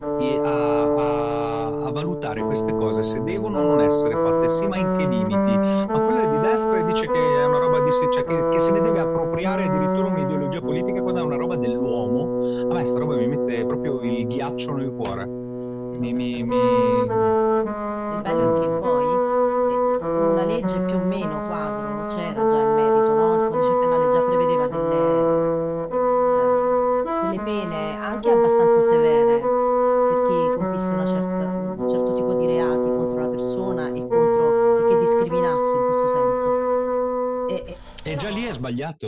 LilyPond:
\new Staff \with { instrumentName = "bassoon" } { \time 4/4 \tempo 4 = 51 d2 a,4 d8 e8 | fis8 g8 a4 b4 e4 | fis4 b,2.~ | b,2 b8 a8 gis8 e8 |
b4 e8 fis8 gis4 a4 | b4 e4 b4 e'16 gis8. | ais4 b4 fis4 b,4~ | b,4 ais4 b2 | }